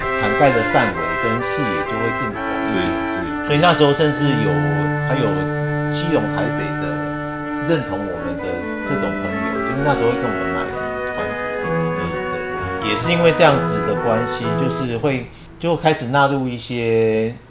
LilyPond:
<<
  \new Staff \with { instrumentName = "trumpet" } { \time 4/4 \tempo 4 = 129 e''4 f''4 e''4 d''4 | e''4 g''2 fis''4~ | fis''1~ | fis''1~ |
fis''2. e''4~ | e''4 fis''4 e''4 dis''4~ | dis''4 cis''2. | b'4 gis'4 a'4 gis'4 | }
  \new Staff \with { instrumentName = "trumpet" } { \time 4/4 c''4. b'8 c''4 b'4 | c''4 a'2.~ | a'1~ | a'1~ |
a'2 b'2 | a'8 g'8 fis'2. | gis'2 fis'4. e'8 | dis'4 e'4 fis'4 e'4 | }
  \new Staff \with { instrumentName = "cello" } { \time 4/4 g'4 f'4 g'2~ | g'4 e'2 d'4~ | d'1~ | d'1~ |
d'1 | cis'2. b4~ | b2. ais4 | b1 | }
  \new Staff \with { instrumentName = "double bass" } { \time 4/4 c'4 d'4 dis'8 f'8 g'4 | c'4 cis'2 d'4~ | d'4 d2.~ | d1 |
d'4. cis'8 b8 a8 g4 | a4 ais2 b4 | gis4 e4 fis4 fis,4 | b,4 e4 dis4 e4 | }
>>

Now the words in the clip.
涵盖的范围跟视野就会更广一点。对，所以那时候甚至有还有基隆、台北的认同我们的这种朋友，就是那时候会跟我们买团服什么的。嗯，对，也是因为这样子的关系，就是会。就开始纳入一些